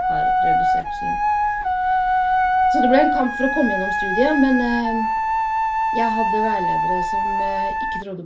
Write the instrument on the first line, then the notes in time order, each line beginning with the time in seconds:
flute
0.00 F#5
0.83 G#5
1.63 F#5
3.22 G#5
4.82 A5